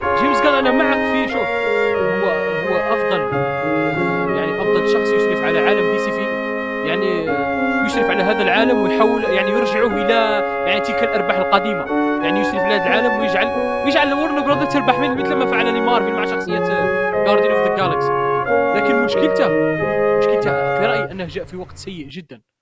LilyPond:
<<
  \new Staff \with { instrumentName = "trumpet" } { \time 4/4 \tempo 4 = 91 cis''4 dis''4 f''4 dis''4~ | dis''4 f''4. dis''4.~ | dis''2. f''4 | g''4 gis''2 f''4~ |
f''2 fis''8 gis''8 a''4 | gis''2. fis''4~ | fis''4 gis''4 dis''4 cis''4 | f''4 dis''2 f''4 | }
  \new Staff \with { instrumentName = "horn" } { \time 4/4 gis'2 cis''2 | c''4 cis''4 gis'2~ | gis'1 | ais'4 gis'4 c''4 cis''4~ |
cis''2 a'8 b'8 cis''4~ | cis''2~ cis''8 b'8 ais'4~ | ais'4 cis''4 c''4 gis'4 | cis''2 c''4 cis''4 | }
  \new Staff \with { instrumentName = "trombone" } { \time 4/4 f'4 dis'4 ais'2 | gis'2 cis'4 c'4~ | c'2. cis'4~ | cis'4 dis'4 gis'2~ |
gis'2 fis'2~ | fis'2 f'4 cis'4~ | cis'4 gis'4. fis'8 f'4 | cis'4 ais'4 gis'2 | }
  \new Staff \with { instrumentName = "tuba" } { \time 4/4 cis'4 c'4 ais8 gis8 fis4 | gis4 cis8 dis8 f8 fis8 gis4~ | gis2. cis'8 c'8 | ais4 c'4 gis4 cis'4~ |
cis'2 d'4 cis'8 b8 | cis'8 b8 cis'4 cis4 fis4~ | fis4 f8 fis8 gis4 cis4 | ais8 gis8 fis8 dis8 gis4 cis4 | }
>>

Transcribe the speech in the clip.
جيمس جان أنا معك في شوف هو هو أفضل آه، يعني أفضل شخص يشرف على عالم DC في يعني يشرف على هذا العالم ويحول يعني يرجعه إلى يعني تلك الأرباح القديمة. يعني يشرف على هذا العالم ويجعل ويجعل Warner Brothers تربح منه مثل ما فعل لمارفل مع شخصية Guardians of the Galaxy لكن مشكلته مشكلته في رأيي أنه جاء في وقت سيء جدا.